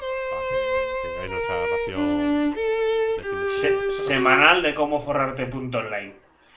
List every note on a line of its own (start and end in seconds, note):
0.00 1.26 C5
1.26 1.90 A#4
1.94 2.55 D4
2.55 3.19 A4
3.22 4.14 G4
4.14 4.46 F#4